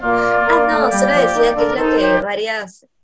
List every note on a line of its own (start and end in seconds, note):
0.00 0.45 A#2
0.00 1.78 A#3
0.00 0.88 F4
0.00 1.77 D5
0.45 0.67 A#3
0.70 0.91 A3
0.89 1.12 G3
0.89 1.56 G4
1.12 1.34 F3
1.34 1.54 D#3
1.54 1.76 D3
1.54 1.76 A#4
1.76 2.20 D#3
1.76 2.22 D#4
1.76 1.98 A4
1.76 2.21 C5
2.00 2.22 G4